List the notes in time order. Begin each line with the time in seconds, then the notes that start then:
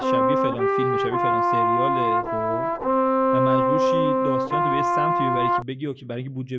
0.00 C4
0.57 G4
1.12 F4
2.24 E4
2.82 C4
4.50 F4